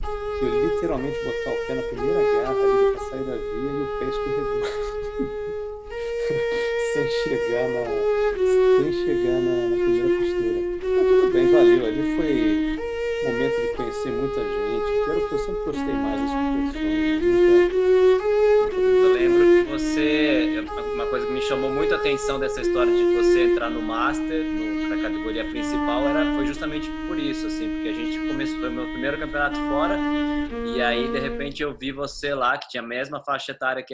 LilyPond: \new Staff \with { instrumentName = "viola" } { \time 4/4 \tempo 4 = 61 gis'4 ais'4 gis'8 g'8 gis'4~ | gis'2 ais'2 | gis'8 fis'8 f'2 fis'8 f'8 | dis'4 ais'4 gis'2 |
cis'4 dis'8 f'8 fis'8 gis'8 fis'8 f'8 | dis'4 gis'2 f'4 | dis'2 d'4 dis'4~ | dis'2 d'4 ais4 | }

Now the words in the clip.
eu literalmente botar o pé na primeira garra ali para sair da via e o pé escorregou. sem chegar na sem chegar na, na, primeira costura. Mas tudo bem, valeu. Ali foi momento de conhecer muita gente, que era o que eu sempre gostei mais das competições, né? Nunca nunca dei muito Eu lembro que você uma coisa que me chamou muito a atenção dessa história de você entrar no master, no, na categoria principal, era foi justamente por isso, assim, porque a gente começou foi o meu primeiro campeonato fora e aí de repente eu vi você lá que tinha a mesma faixa etária que